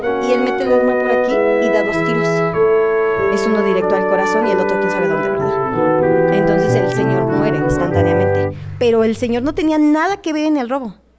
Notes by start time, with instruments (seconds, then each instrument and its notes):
0.00 tuba A#3, trombone C#4, horn F#4, trumpet F#5
0.61 trombone B3, tuba B3, trumpet D#5
1.27 tuba G#3, horn E4, trumpet E5
1.90 tuba E3, trombone E4, horn G#4
2.53 tuba A3, horn A4, trumpet C#5
3.17 tuba G3
3.80 tuba F#3, trombone D4, trumpet D5
4.42 tuba G3, trumpet B4
4.74 horn G4
5.09 trombone E4
5.37 tuba C#3, trumpet A4
5.72 tuba D#3, trombone B3, horn F#4
6.02 tuba E3, trumpet G4
6.31 horn E4
6.66 tuba B2, horn D4
6.92 tuba C3, trombone A3, horn E4
7.27 tuba D3, trumpet F#4
7.59 trombone B3, horn D4
7.74 trombone C4
7.89 tuba G2, trombone B3, trumpet G4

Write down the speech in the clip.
y él mete el arma por aquí y da dos tiros es uno directo al corazón y el otro quién sabe dónde, ¿verdad? No, pobre cabrón. Entonces el señor muere instantáneamente. Pero el señor no tenía nada que ver en el robo.